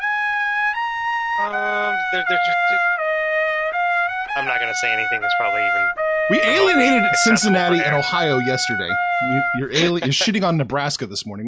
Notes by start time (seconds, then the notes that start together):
0.00 G#5
0.74 A#5
1.51 F#5
2.25 F5
2.97 D#5
3.72 F5
4.08 F#5
4.27 G#5
4.45 F#5
5.21 F5
5.96 D#5
6.65 F5
7.40 F#5
8.88 F5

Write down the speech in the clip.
Um, they're, they're, they're, I'm not gonna say anything that's probably even. We alienated Cincinnati and. Ohio yesterday. We, you're, ali- you're shitting on Nebraska this morning.